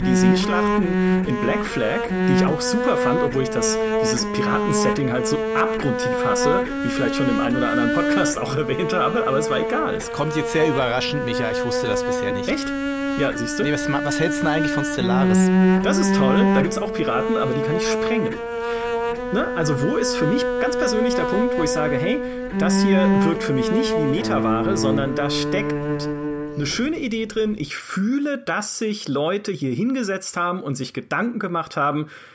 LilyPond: \new Staff \with { instrumentName = "cello" } { \time 4/4 \tempo 4 = 72 fis8 gis8 fis8 gis8 ais8 fis8 b4 | a4 gis4 a4 b4 | cis'4 d'4 a2 | ais4 b2 cis'4 |
d'2 fis4 g4 | a2 ais4 b4~ | b2. g4 | a4 a,4 d2 | }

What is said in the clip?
die Seeschlachten in Black Flag, die ich auch super fand, obwohl ich das, dieses Piratensetting halt so abgrundtief hasse, wie ich vielleicht schon im einen oder anderen Podcast auch erwähnt habe, aber es war egal. Es kommt jetzt sehr überraschend, Micha, ich wusste das bisher nicht. Echt? Ja, siehst du? Nee, was, was hältst du denn eigentlich von Stellaris? Das ist toll, da gibt's auch Piraten, aber die kann ich sprengen. Ne? Also wo ist für mich ganz persönlich der Punkt, wo ich sage, hey, das hier wirkt für mich nicht wie Metaware, sondern da steckt eine schöne Idee drin. Ich fühle, dass sich Leute hier hingesetzt haben und sich Gedanken gemacht haben,